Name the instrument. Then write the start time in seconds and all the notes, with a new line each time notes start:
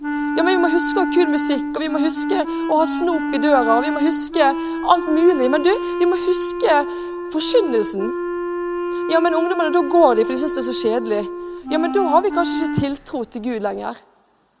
clarinet
0.00 D4
1.83 C#4
2.13 D4
2.42 E4
2.74 C#4
3.08 D4
4.29 E4
4.91 F4
7.35 E4
7.95 F4
11.62 C4
12.26 D4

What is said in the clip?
Ja, men Vi må huske å ha kul musikk, og vi må huske å ha snop i døra. og Vi må huske alt mulig. Men du, vi må huske forkynnelsen. Ja, men ungdommene, da går de, for de syns det er så kjedelig. Ja, men da har vi kanskje ikke tiltro til Gud lenger.